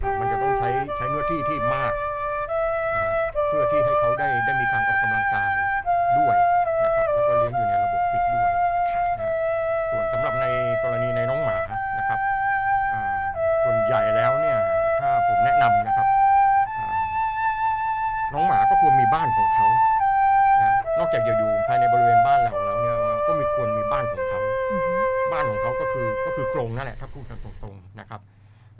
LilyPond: \new Staff \with { instrumentName = "flute" } { \time 4/4 \tempo 4 = 72 g'4 d''2 e''4 | d''4 g''2 f''4 | e''8 d''8 f''2 e''4~ | e''2 g''2 |
e''2 f''4 g''4 | a''2 g''4 a''4 | g''4 e''4 f''4 d''4~ | d''4 c''2. | }